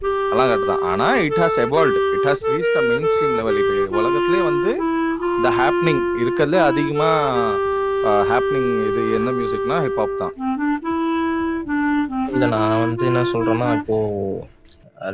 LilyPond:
\new Staff \with { instrumentName = "clarinet" } { \time 4/4 \tempo 4 = 139 g'2. a'4 | g'4. a'8 ais'4 a'4 | g'4 f'2 e'4 | f'2. e'4 |
a'4 g'2.~ | g'1 | c'8 d'8 e'2 d'4 | c'8 d'8 e'4 f'4 e'8 d'8 | }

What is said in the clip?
எல்லாம் கரெக்ட் தான். ஆனா it has evolved it has reach a mainstream level இப்போ உலகத்திலே வந்து த ஹாப்னிங் இருக்கிறதுலே அதிகமா ஹாப்னிங் இது என்ன மியூசிக்னா ஹிப் ஹாப் தான். இல்ல நான் வந்து என்ன சொல்றேன்னா இப்போ